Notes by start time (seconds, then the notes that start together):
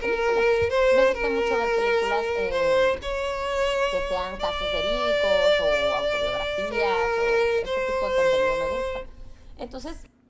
0.00 A#4
0.69 C5
1.14 A#4
2.50 C5
3.02 C#5
4.39 D5
6.70 A#4
7.65 C5